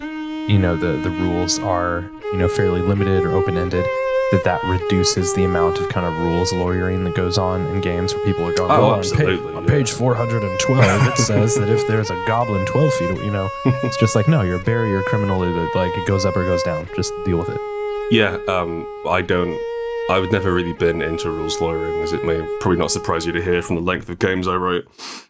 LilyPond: \new Staff \with { instrumentName = "violin" } { \time 4/4 \tempo 4 = 81 dis'2. gis'4 | g'4 c''4 ais'8 gis'8 g'4 | ais'4 gis'2.~ | gis'4.~ gis'16 c''4 cis''8 gis'8.~ |
gis'16 ais'8 c''4 cis''2 b'16~ | b'8. ais'4 c''4 gis'4~ gis'16~ | gis'2 ais'2 | gis'1 | }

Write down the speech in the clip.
you know the the rules are you know fairly limited or open ended, that that reduces the amount of kind of rules lawyering that goes on in games where people are going, Oh, well, on, absolutely, page, on page four hundred and twelve, it says that if there's a goblin twelve feet, you know, it's just like no, you're a barrier criminal that like it goes up or goes down. Just deal with it. Yeah, um, I don't. I've never really been into rules lawyering, as it may probably not surprise you to hear from the length of games I wrote.